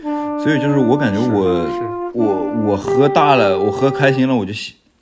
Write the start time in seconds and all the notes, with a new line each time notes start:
0.00 D4
1.40 F4
2.14 D4
2.83 G4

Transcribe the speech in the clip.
所以就是我感觉我我我喝大了，我喝开心了，我就醒。